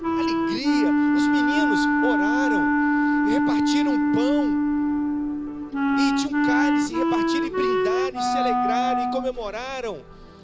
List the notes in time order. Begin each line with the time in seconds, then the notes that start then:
0.00 E4
0.59 D4
5.70 C#4
6.28 D4
6.90 E4
7.49 F#4
8.11 B3